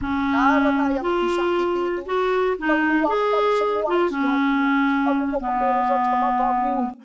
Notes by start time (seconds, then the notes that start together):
0.01 C#4
1.00 F4
2.05 F#4
2.58 D#4
3.07 G#4
3.87 F4
4.10 C#4
5.40 B3